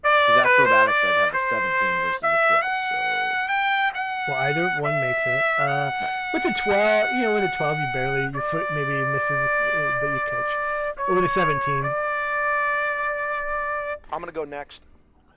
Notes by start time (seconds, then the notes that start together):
0.03 D5
0.44 B4
0.65 C5
0.87 D5
1.33 C5
2.22 E5
2.62 F#5
3.48 G5
3.94 F#5
4.83 E5
5.67 F#5
8.33 D5
10.97 C#5
11.82 D5